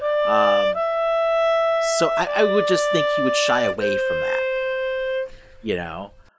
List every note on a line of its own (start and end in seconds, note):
0.00 0.74 D5
0.74 2.24 E5
2.25 3.75 D5
3.78 5.28 C5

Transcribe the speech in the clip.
Um, so I, I would just think he would shy away from that. You know,